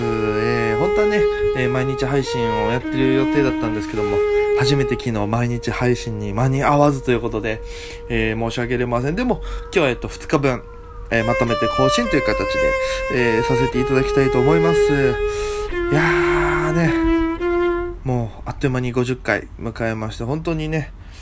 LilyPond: \new Staff \with { instrumentName = "violin" } { \time 4/4 \tempo 4 = 107 gis'1 | ais'4 dis'2 gis'4~ | gis'4 ais'2.~ | ais'1~ |
ais'1 | c''8 d''4 c''2 ais'8~ | ais'8 gis'2.~ gis'8 | f'2 e'4 f'4 | }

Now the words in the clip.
えー、本当はね、えー毎日配信をやってる予定だったんですけども、初めて昨日毎日配信に間に合わずということで、えー申し訳ありません。でも、今日はえっと、2日分、えまとめて更新という形で、えさせていただきたいと思います。いやーね、もう、あっという間に50回迎えまして、本当にね、